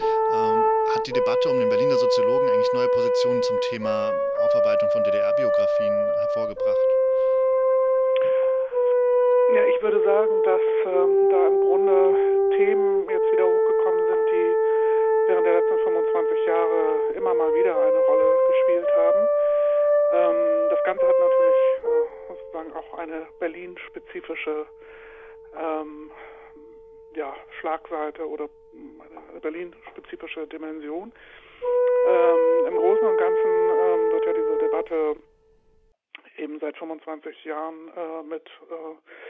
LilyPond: \new Staff \with { instrumentName = "horn" } { \time 4/4 \tempo 4 = 55 a'4 b'2~ b'8 cis''8 | d''2 c''2 | b'4 a'4 g'2 | a'2.~ a'8. ais'16~ |
ais'16 c''4 d''2 c''8. | ais'16 a'2.~ a'8.~ | a'1~ | a'4 b'4 a'2 | }